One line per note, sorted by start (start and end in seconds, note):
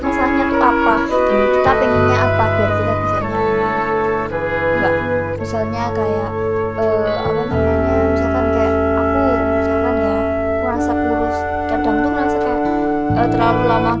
0.00 1.07 C#4
0.00 1.08 E4
0.00 0.52 G#4
0.00 1.09 C#5
0.52 1.06 A#4
1.08 1.62 B3
1.08 2.15 F#4
1.08 3.22 B4
1.08 2.15 D#5
1.62 2.16 A3
2.15 3.21 G#3
2.15 7.47 E4
2.15 2.68 E5
2.68 3.21 D#5
3.21 4.29 A3
3.21 4.29 A4
3.21 4.28 C#5
4.30 5.35 E3
4.30 5.36 G#4
4.30 5.37 B4
5.35 10.71 A3
5.35 13.38 A4
5.35 7.52 C#5
7.47 10.69 C#4
7.47 10.73 E5
10.72 11.79 D4
10.72 13.94 D4
10.72 13.94 F#5
11.82 13.94 D3
13.38 13.92 B4